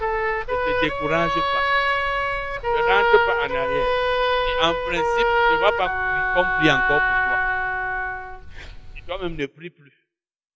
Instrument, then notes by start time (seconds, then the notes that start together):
oboe
0.00 A4
0.48 B4
0.88 C#5
2.63 A#4
3.49 B4
4.95 A#4
5.84 F#4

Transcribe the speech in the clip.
ne te décourage pas. Ne rentre pas en arrière. Et en principe, ne va pas comme prie encore pour toi. Et toi-même ne prie plus.